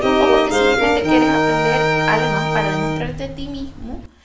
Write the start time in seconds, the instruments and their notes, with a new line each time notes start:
0.00 tuba C4, saxophone D#4, violin G4 D#5
0.25 tuba A#3
0.49 tuba G#3, violin C5 F5
0.76 tuba A#3, saxophone D4, violin A#4
1.01 tuba D#3, saxophone D#4, violin G5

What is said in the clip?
O porque simplemente quieres aprender alemán para demostrarte a ti mismo